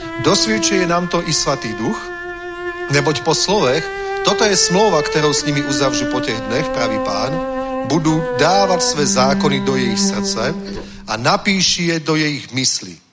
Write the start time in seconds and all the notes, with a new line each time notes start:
0.00 E4
0.90 F4
3.58 G4
4.49 A4
5.40 D4
6.28 C4
8.06 B3
8.96 G3